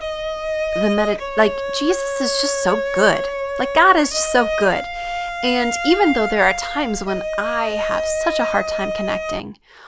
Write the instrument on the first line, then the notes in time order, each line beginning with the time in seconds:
violin
0.00 D#5
1.19 C#5
4.11 D#5
4.71 F5
7.06 D#5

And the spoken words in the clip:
the medit like Jesus is just so good. Like God is just so good. And even though there are times when I have such a hard time connecting